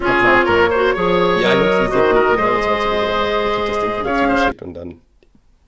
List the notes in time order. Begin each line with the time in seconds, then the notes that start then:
0.00 C#4 F4 G#4 C#5
0.24 C4
0.45 A#3 A#4
0.70 F#4 C5
0.94 F3 G#4 C#5
1.41 F#3 A#4 D#5
1.88 D#3 F#4 C5
2.14 A#4
2.37 G#3 G#4 C5
4.02 C#4 C#5 F5
4.28 C5